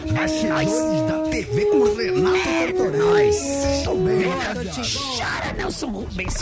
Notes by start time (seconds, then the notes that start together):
0.00 D#4
1.47 G#4
1.96 F#4
2.43 E4
2.67 F#4
2.89 G#4
3.38 C#4
3.86 F#4